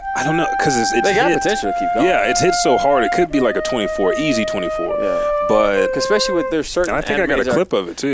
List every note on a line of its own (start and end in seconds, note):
0.00 1.63 G5
1.63 3.27 F5
3.29 4.88 D#5
4.88 5.70 D5
5.74 6.56 C5